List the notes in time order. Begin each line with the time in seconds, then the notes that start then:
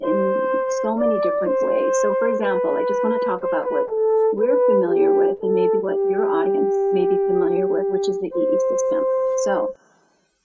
0.01 C5
0.97 D5
1.45 C5
2.41 B4
3.41 C5
3.63 B4
3.88 A4
4.37 B4
4.86 G4
5.39 A4
5.83 G4
8.31 C5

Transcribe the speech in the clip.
in so many different ways. So for example, I just want to talk about what we're familiar with and maybe what your audience may be familiar with, which is the EE system. So,